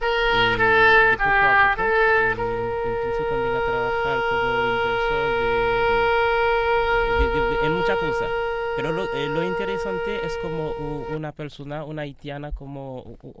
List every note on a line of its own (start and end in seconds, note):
0.01 0.58 A#4
0.58 1.17 A4
1.18 1.76 G4
1.76 2.35 A4
2.37 11.18 A#4